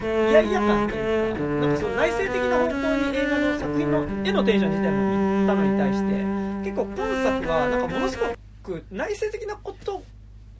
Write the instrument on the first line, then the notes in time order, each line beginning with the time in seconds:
cello
0.00 A3
0.44 G#3
0.90 A3
1.37 D3
1.80 A#3
2.27 B3
2.70 C#4
3.14 D4
3.62 D3
4.07 G3
6.97 C4
7.44 B3
7.90 C4
8.14 A#3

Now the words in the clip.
ういやいや感というかなんかその内省的な方向に映画の作品の絵のテンション自体もいったのに対して、結構今作はなんかものすごく内省的なこと